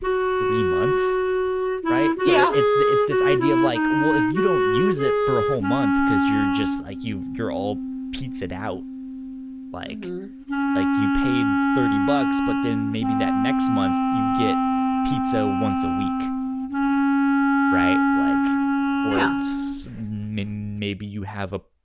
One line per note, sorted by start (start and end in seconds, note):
0.02 1.83 F#4
1.83 2.14 E4
2.16 2.47 F#4
2.48 3.08 G#4
3.08 3.39 F#4
3.39 3.69 E4
3.71 4.33 D#4
4.33 4.95 F#4
4.95 5.57 G#4
5.60 6.82 C#4
6.82 10.48 C4
10.48 12.96 C#4
13.00 16.70 C4
16.70 19.79 C#4